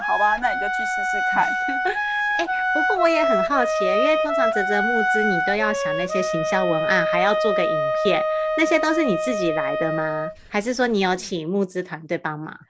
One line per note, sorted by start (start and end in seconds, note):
0.00 0.39 G#5
0.40 1.93 F#5
1.93 2.45 G#5
2.45 2.96 F#5
2.96 3.48 E5
3.51 4.27 D#5
4.27 4.53 E5
4.53 5.56 F#5
5.57 6.08 C#5
6.08 10.35 D#5